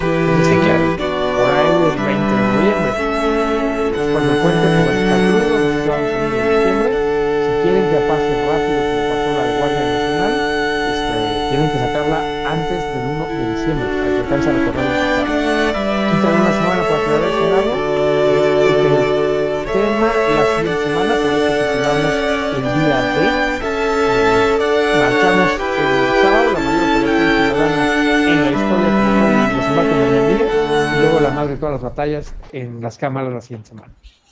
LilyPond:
<<
  \new Staff \with { instrumentName = "violin" } { \time 4/4 \tempo 4 = 61 b'4 d''4 e''2 | fis''2 e''4 fis''4~ | fis''1~ | fis''2. g''8 fis''8 |
e''4. d''2~ d''8 | e''4 fis''2 g''4 | a''4 fis''4 g''4 a''8 g''8 | fis''4 e''2 fis''4 | }
  \new Staff \with { instrumentName = "violin" } { \time 4/4 g'4 fis'4 b'4 a'4~ | a'1~ | a'1~ | a'2. d''4~ |
d''4 cis''4 a'2 | cis''4 d''2. | e''4 d''8 cis''8 b'4 a'4~ | a'4 b'4 a'2 | }
  \new Staff \with { instrumentName = "viola" } { \time 4/4 e'4 d'2 cis'4 | d'2~ d'8 cis'8 d'4~ | d'1~ | d'4. e'8 fis'8 e'8 d'4 |
b'4 a'8 g'8 fis'2 | a'2. d'4 | a'2 g'4 e'4 | d'4. cis'16 b16 cis'4 a4 | }
  \new Staff \with { instrumentName = "cello" } { \time 4/4 e4 b4 g4 a4 | d8 e8 fis8 d8 a4 d4~ | d1~ | d2 d'8 cis'8 b8 a8 |
g4 a4 d2 | a4 d'4 cis'4 b4 | cis'4 d'4 e'4 cis'4 | d'4 g4 a4 d4 | }
>>